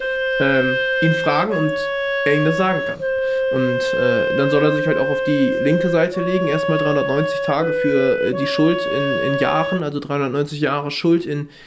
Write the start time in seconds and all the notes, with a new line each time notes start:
0.00 C5
1.49 C#5
2.98 C5
6.11 C#5
7.58 B4
8.32 C#5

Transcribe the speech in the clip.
Ähm, ihn fragen und er ihnen das sagen kann. Und äh, dann soll er sich halt auch auf die linke Seite legen, erstmal 390 Tage für äh, die Schuld in, in Jahren, also 390 Jahre Schuld in,